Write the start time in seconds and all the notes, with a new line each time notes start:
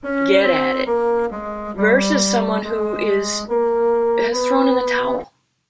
0.03 C#4
0.43 C4
0.86 A#3
1.30 G#3
1.76 G3
2.62 G#3
3.47 A#3
4.31 B3